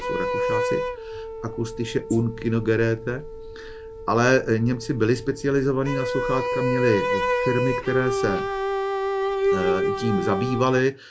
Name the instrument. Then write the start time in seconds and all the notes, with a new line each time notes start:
violin
0.00 B4
0.95 A4
5.85 B4
7.85 G4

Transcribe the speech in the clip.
jsou Rakušáci, Akustische Unkynogeräte, ale Němci byli specializovaní na sluchátka, měli firmy, které se tím zabývali,